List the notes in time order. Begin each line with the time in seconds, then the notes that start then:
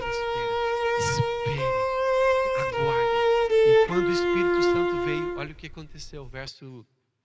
0.00 A#4
1.57 C5
2.72 A#4
3.49 A4
3.89 F4